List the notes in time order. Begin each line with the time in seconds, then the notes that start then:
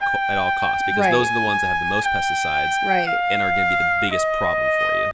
0.00 G5
1.01 G#5
2.03 G5
3.06 F5
4.10 D#5